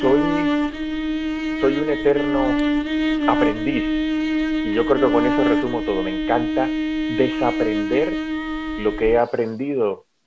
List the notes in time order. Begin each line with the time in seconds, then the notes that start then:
0.00 D4
0.73 D#4
2.14 D4
2.85 D#4
3.19 D4
3.54 D#4
4.94 D4
5.65 D#4